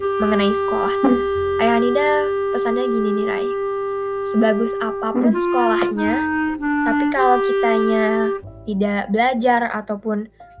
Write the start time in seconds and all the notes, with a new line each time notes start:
0.00 G4
5.31 F4
5.94 D#4
6.58 D4
7.15 G4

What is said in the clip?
mengenai sekolah. Ayah Hanida pesannya gini nih Rai. Sebagus apa pun hmm. sekolahnya, tapi kalau kitanya tidak belajar ataupun